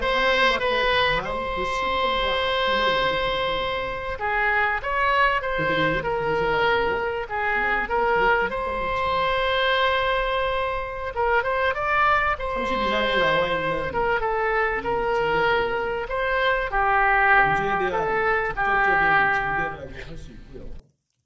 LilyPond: \new Staff \with { instrumentName = "oboe" } { \time 4/4 \tempo 4 = 97 c''4 b'4 c''2~ | c''2~ c''8. gis'4 cis''16~ | cis''8. c''4 ais'2 gis'16~ | gis'8. ais'4 c''2~ c''16~ |
c''2 ais'8 c''8 d''4 | c''2~ c''8 ais'8 a'4 | ais'2 c''4 g'4~ | g'4 a'4 g'2 | }